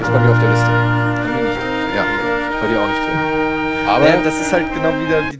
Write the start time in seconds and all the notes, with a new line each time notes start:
0.00 A#2 D4 F4 A#4
1.25 A#3 A#4 F5
1.58 C4 D#4
1.89 D4 F4
2.20 A#3 D4
2.50 D#4 G5
3.13 D#3
4.08 D#4
4.37 D4
4.68 C4 C5
5.04 G#5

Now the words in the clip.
ist bei mir auf der Liste. Bei mir nicht drin. Ja, Bei mir auch nicht. bei dir auch nicht drin. Aber, Ja, das ist halt genau wieder die